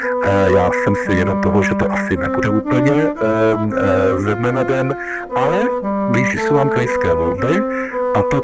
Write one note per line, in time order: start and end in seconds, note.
0.00 1.04 B3
1.04 2.10 G3
2.14 2.64 C4
2.64 3.15 D4
3.15 3.68 E4
3.68 4.21 C4
4.22 5.27 F4
5.29 5.81 B3
5.81 6.33 G3
6.35 6.84 A3
6.84 7.36 B3
7.36 7.89 C4
7.90 8.43 B3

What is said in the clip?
Eh, já jsem si jenom toho, že to asi nebude úplně eh, eh, ze dne na den, ale blíží se vám krajské volby a to,